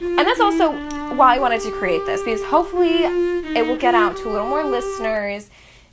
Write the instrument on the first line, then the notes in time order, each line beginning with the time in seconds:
viola
0.00 F4
0.35 E4
0.69 D4
1.38 G4
2.76 F4
3.43 D#4
3.81 F4
4.11 G4